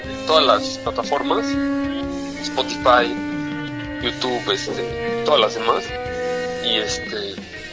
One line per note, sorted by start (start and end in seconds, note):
0.00 1.17 C4
1.17 2.33 C#4
2.33 4.68 D4
4.71 5.87 A#3
5.87 7.04 B3